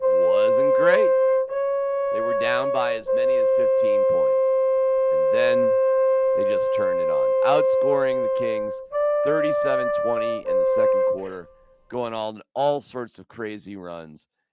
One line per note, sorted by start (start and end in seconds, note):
0.00 1.48 C5
1.48 3.00 C#5
3.06 8.91 C5
8.91 10.43 D5
10.45 11.21 C5